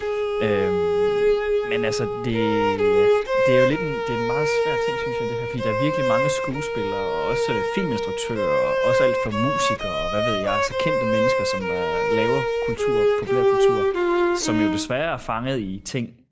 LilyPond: \new Staff \with { instrumentName = "violin" } { \time 4/4 \tempo 4 = 129 gis'1~ | gis'4 ais'4 gis'4 c''4 | ais'1 | c''2 ais'2~ |
ais'2 c''2 | cis''4 dis''4. cis''8 c''4~ | c''4 ais'2~ ais'8 gis'8~ | gis'8 g'4. f'4 dis'4 | }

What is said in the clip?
Øhm, men altså, det, ja, det er jo lidt en, det er en meget svær ting, synes jeg, det her, fordi der er virkelig mange skuespillere, og også øh, filminstruktører, og også alt for musikere, og hvad ved jeg, så kendte mennesker, som er, laver kultur, populærkultur, som jo desværre er fanget i ting,